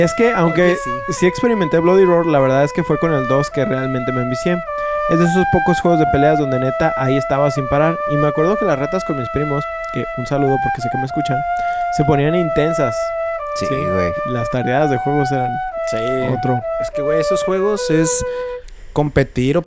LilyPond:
\new Staff \with { instrumentName = "flute" } { \time 4/4 \tempo 4 = 103 e''4 cis''4 b'2~ | b'4 d''4 e''2 | d''4 g''4 f''4 e''4~ | e''4 d''2 e''4~ |
e''4.~ e''16 f''16 g''8 f''16 g''16 f''4~ | f''4 e''2 d''4~ | d''4 fis''2 e''4 | fis''8 e''8 d''4 cis''8 b'4. | }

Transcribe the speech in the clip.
es que, aunque Oye, sí. sí experimenté Bloody Roar, la verdad es que fue con el 2 que realmente me envicié. Es de esos pocos juegos de peleas donde neta ahí estaba sin parar. Y me acuerdo que las retas con mis primos, que un saludo porque sé que me escuchan, se ponían intensas. Sí, Sí. güey. Las tareas de juegos eran Sí. otro. Es que, güey, esos juegos es competir o